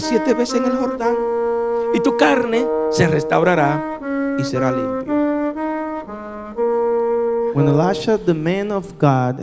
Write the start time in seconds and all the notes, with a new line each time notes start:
0.00 D#4
0.48 C4
1.02 A#3
2.51 D#3
3.53 D#4
4.00 C#4
4.54 C4
5.06 D4
5.54 D#4
6.06 G#3
6.55 A#3
7.54 D#3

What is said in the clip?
siete veces en el Jordán. Y tu carne se restaurará y será limpio. When Elisha, the man of God,